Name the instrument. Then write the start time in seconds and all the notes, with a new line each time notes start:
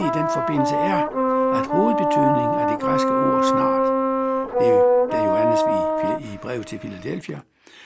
trombone
0.00 E4
0.54 D4
1.12 C4
1.67 D4
2.78 C4
4.52 B3
5.08 D#4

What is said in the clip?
i den forbindelse er, at hovedbetydningen af det græske ord snart, det der Johannes vi i brevet til Philadelphia,